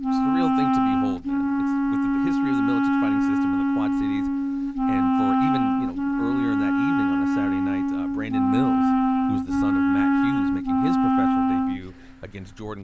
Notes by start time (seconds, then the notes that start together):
0.00 C4
1.24 C#4
4.74 C4
5.94 C#4
8.27 C4
9.45 C#4
10.62 C4